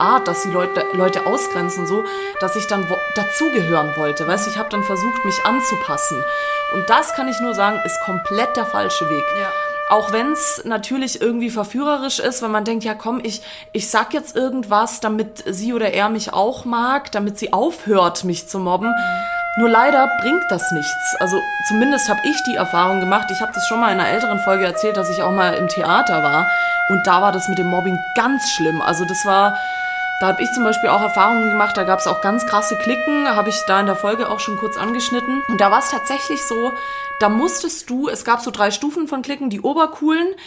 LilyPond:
\new Staff \with { instrumentName = "trumpet" } { \time 4/4 \tempo 4 = 51 g'2 d''2 | c''4 d''4 e''4 d''4~ | d''4 dis''2.~ | dis''1 |
f''4. fis''8 gis''4 fis''4 | f''4 dis''4 f''4 fis''4 | gis''4 fis''4 f''4 dis''4~ | dis''4 cis''2. | }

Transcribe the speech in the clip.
Art, dass sie Leute, Leute ausgrenzen, so, dass ich dann dazugehören wollte. Weißt, ich habe dann versucht, mich anzupassen. Und das kann ich nur sagen, ist komplett der falsche Weg. Ja. Auch wenn es natürlich irgendwie verführerisch ist, wenn man denkt, ja komm, ich, ich sag jetzt irgendwas, damit sie oder er mich auch mag, damit sie aufhört, mich zu mobben. Mhm nur leider bringt das nichts. Also zumindest habe ich die Erfahrung gemacht. Ich habe das schon mal in einer älteren Folge erzählt, dass ich auch mal im Theater war. Und da war das mit dem Mobbing ganz schlimm. Also das war, da habe ich zum Beispiel auch Erfahrungen gemacht, da gab es auch ganz krasse Klicken, habe ich da in der Folge auch schon kurz angeschnitten. Und da war es tatsächlich so, da musstest du, es gab so drei Stufen von Klicken, die Obercoolen,